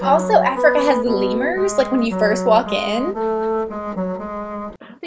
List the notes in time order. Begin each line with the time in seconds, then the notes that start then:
0.00 F#3
0.54 B3
1.04 B2
1.55 G#3
2.10 F#3
2.64 G#3
3.13 A3
3.69 G#3
3.95 F#3
4.18 G#3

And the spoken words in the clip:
also Africa has the lemurs. Like when you first walk in. I